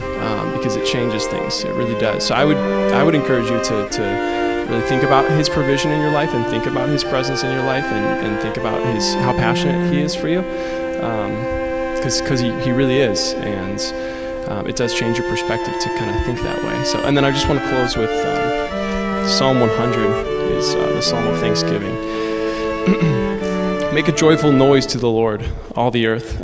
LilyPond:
<<
  \new Staff \with { instrumentName = "violin" } { \time 4/4 \tempo 4 = 77 c''2. d''4 | dis''4 f''4 g''4 a''4~ | a''4 g''2 a''4~ | a''4 g''2.~ |
g''2. a''4~ | a''4 ais''4 a''8 g''8 f''4 | e''2 d''2 | cis''2 d''4 e''4 | }
  \new Staff \with { instrumentName = "violin" } { \time 4/4 g'2 c''4 b'4 | c''4 ais'4 c''2 | d''2 c''2~ | c''1~ |
c''1~ | c''4 d''4 e''4 d''4~ | d''4 cis''4 a'4 gis'4 | a'1 | }
  \new Staff \with { instrumentName = "viola" } { \time 4/4 dis'2. g'4~ | g'4 f'4 g'4 f'4~ | f'2 e'4 f'4~ | f'4 e'2.~ |
e'2. f'4~ | f'2 e'4 a'4 | ais'4 a'8 g'8 fis'4 b8 e'8~ | e'2 d'2 | }
  \new Staff \with { instrumentName = "cello" } { \time 4/4 c'4 ais4 gis4 g4 | c'4 d'4 e'4 f'4 | d'4 ais4 c'8 ais8 a8 g8 | f4 c'2.~ |
c'2. f'4 | e'4 d'4 cis'4 d'4 | g4 a4 d4 e4 | a4. g8 fis8 d8 a,4 | }
>>